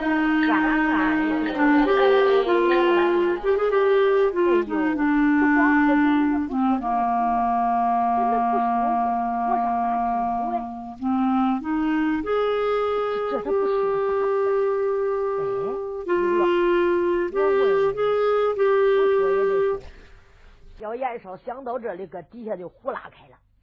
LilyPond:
\new Staff \with { instrumentName = "clarinet" } { \time 4/4 \tempo 4 = 97 dis'2~ dis'8 d'8 g'4 | f'4. g'16 gis'16 g'4 f'8 dis'8 | d'2~ d'8 c'8 ais4~ | ais1~ |
ais4.~ ais16 c'4 dis'4 gis'16~ | gis'4.~ gis'16 g'2~ g'16~ | g'2 f'2 | g'4 gis'4 g'2 | }